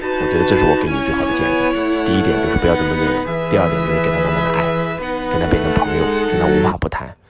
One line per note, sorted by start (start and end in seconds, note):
0.00 0.87 D#4
0.00 0.87 F#4
0.00 0.88 B4
0.00 0.86 A5
0.86 1.30 C#4
0.86 2.59 E4
0.86 2.61 C#5
0.86 1.72 G#5
1.30 1.74 B3
1.74 2.59 A3
1.74 3.26 F#5
2.59 3.24 B3
2.59 3.24 D#4
2.59 5.85 B4
3.24 4.98 E3
3.24 4.98 G#4
3.24 5.00 E5
4.98 5.41 B3
4.98 6.72 D#4
4.98 6.72 F#5
5.42 5.84 A3
5.84 6.28 G#3
5.84 6.72 A4
6.31 6.72 F#3